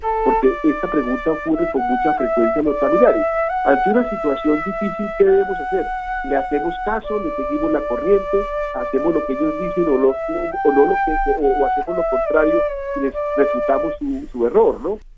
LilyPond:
\new Staff \with { instrumentName = "flute" } { \time 4/4 \tempo 4 = 137 a'4 d''2~ d''8 e''8 | fis''4 e''4 d''4 e''4 | fis''4 e''2. | fis''1 |
d''1~ | d''2. e''4 | g''2 fis''4 e''4 | d''4 cis''4 d''2 | }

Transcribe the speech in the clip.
porque esta pregunta ocurre con mucha frecuencia en los familiares. Ante una situación difícil, ¿qué debemos hacer? ¿Le hacemos caso, le seguimos la corriente, hacemos lo que ellos dicen o, lo, o no lo que o, hacemos lo contrario y les refutamos su, su error, ¿no?